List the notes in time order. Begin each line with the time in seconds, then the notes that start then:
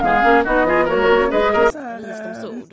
0.00 G#3 B3 G#4 F5
0.21 A#3 C#4
0.44 B3 D#4 F#4 D#5
0.66 F4 G#4
0.84 A#3 F#4 A#4 C#5
1.28 G#3 G#4 B4 D#5
1.52 A#3 A#4